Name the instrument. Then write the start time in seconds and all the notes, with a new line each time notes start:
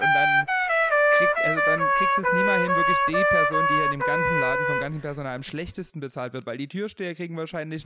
trumpet
0.00 G5
0.47 F#5
0.68 E5
0.90 D5
1.35 E5
1.56 D5
1.78 C#5
2.23 B4
2.67 C#5
3.13 D5
3.52 C#5
4.00 B4